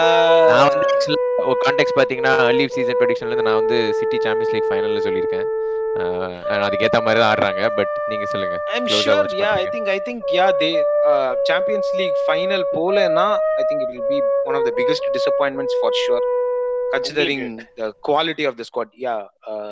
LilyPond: \new Staff \with { instrumentName = "horn" } { \time 4/4 \tempo 4 = 112 ais'8 b'8 cis''4 b'2 | ais'4 b'4 a'2~ | a'1 | d''1~ |
d''2. cis''4 | d''4 cis''2. | dis''2 cis''4 ais'8 b'8 | cis''4 b'2. | }